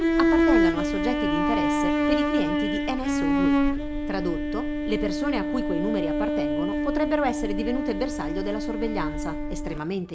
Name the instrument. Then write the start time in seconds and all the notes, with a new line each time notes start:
viola
0.00 E4
0.75 D4
3.03 C#4
3.76 D4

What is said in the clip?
appartengano a soggetti di interesse per i clienti di NSO Group. Tradotto, le persone a cui quei numeri appartengono potrebbero essere divenute bersaglio della sorveglianza, estremamente